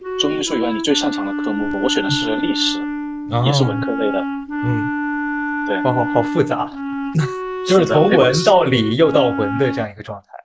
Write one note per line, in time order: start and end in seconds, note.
0.00 0.44 F#4
0.44 0.85 E4
0.85 3.54 D4
3.58 4.46 C#4
4.46 6.70 D4
6.70 7.15 C#4
7.16 8.96 F#4
8.96 9.84 C#4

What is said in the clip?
中英数以外你最擅长的科目，我选的是历史。也是文科类的，嗯，对，好好好复杂，就是从文到理又到文的这样一个状态。